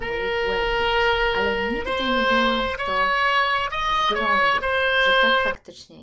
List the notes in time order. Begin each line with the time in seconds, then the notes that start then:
0.00 A#4
1.85 C5
2.78 C#5
3.70 D#5
4.15 C#5
4.61 C5